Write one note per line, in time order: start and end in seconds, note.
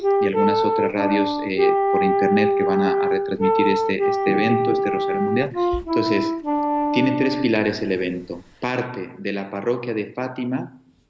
0.00 0.30 G4
0.30 0.92 A4
0.92 1.53 D4
1.53 3.37 G4
3.37 3.95 A4
3.95 5.48 G4
5.50 5.81 F4
5.83 6.41 E4
6.41 7.63 D4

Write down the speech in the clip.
y algunas otras radios eh, por internet que van a, a, retransmitir este, este evento, este Rosario Mundial. Entonces, tiene tres pilares el evento. Parte de la parroquia de Fátima